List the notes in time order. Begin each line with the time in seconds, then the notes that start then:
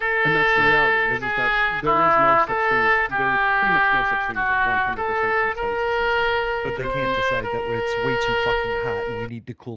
0.00 A4
1.20 G#4
1.85 E4
2.47 A4
3.10 G4
4.34 F#4
4.96 A4
5.55 A#4
6.82 C5
7.43 A#4